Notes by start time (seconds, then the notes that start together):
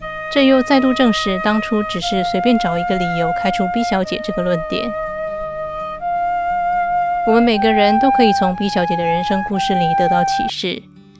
0.00 D#5
2.01 F5
4.02 D#5
5.99 F5
7.51 G5
8.50 G#5
9.51 G5